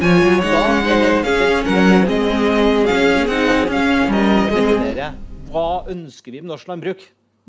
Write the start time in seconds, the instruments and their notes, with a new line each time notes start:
0.00 cello F3, viola F4, violin C#5 G#5
0.22 cello F#3
0.41 cello G#3, viola D#4, violin F#5
0.64 viola C#4
0.83 viola D#4, violin C5
1.22 cello C#4, viola C#4, violin G#4 F5
1.65 cello F#3, violin A#4 F#5
2.05 cello G#3, viola C4, violin G#4 D#5
2.85 viola C#4, cello C#4, violin F5
3.27 cello C4, viola D#4, violin F#5
3.67 viola C#4, cello C#4, violin F5
4.07 cello G3, violin A#4 D#5
4.49 cello G#3, viola C4, violin G#4